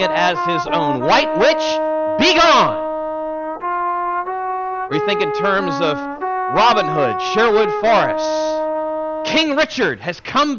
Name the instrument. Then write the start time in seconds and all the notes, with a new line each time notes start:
trombone
0.00 D#4
0.33 F4
0.67 D4
0.99 D#4
3.61 F4
4.25 F#4
4.90 G#4
5.57 C#4
6.20 F#4
7.51 G#4
7.85 D#4